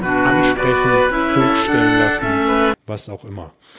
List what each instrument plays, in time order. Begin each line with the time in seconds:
0.00 cello B2, clarinet D4, oboe F#4 B4
0.56 cello B3, clarinet F#4, oboe B4 D5
1.10 cello C#4, clarinet E4, oboe E5
1.39 oboe A4
1.66 clarinet D4, cello D4, oboe F#5
2.20 cello A3, clarinet C#4, oboe E5
2.47 oboe B4